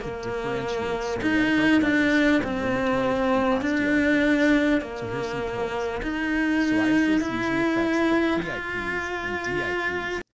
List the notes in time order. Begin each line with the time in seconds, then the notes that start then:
0.00 A#3
1.21 D#4
1.81 D4
2.43 C4
3.61 D4
4.81 A#3
6.02 D#4
7.21 E4
8.42 F4